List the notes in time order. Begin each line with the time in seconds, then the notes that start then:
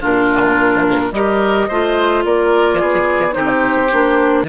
0.00 A#2 D4 F4 A#4
1.11 G3 G4 A#4 D#5
1.68 A3 F4 C5
2.24 A#3 A#4 D5
2.79 B3 G#4
3.31 C4 D#4 G4 C5
3.92 A#3 D4